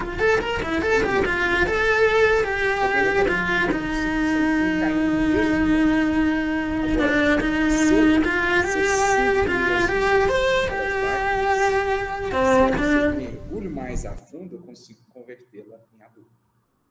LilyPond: \new Staff \with { instrumentName = "cello" } { \time 4/4 \tempo 4 = 146 f'8 a'8 ais'8 e'8 a'8 g'8 f'4 | a'2 g'2 | f'4 dis'2.~ | dis'1~ |
dis'4 d'4 dis'2 | f'4 g'2 f'4 | g'4 c''4 g'2~ | g'2 c'4 d'4 | }